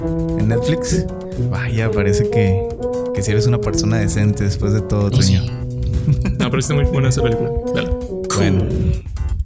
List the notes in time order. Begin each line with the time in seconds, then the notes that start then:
0.00 E3
0.50 B3
0.91 F#3
1.36 B2
1.85 G#3
2.31 A#3
2.79 B3
3.25 G#3
3.68 E3
4.15 C#3
4.60 F#3
5.11 B2
6.69 B3
7.18 A#3
7.62 B3
8.08 F#3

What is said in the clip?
¿En Netflix? Vaya, parece que, que si eres una persona decente después de todo, Toño. No, pero está muy buena esa película. Dale. Bueno,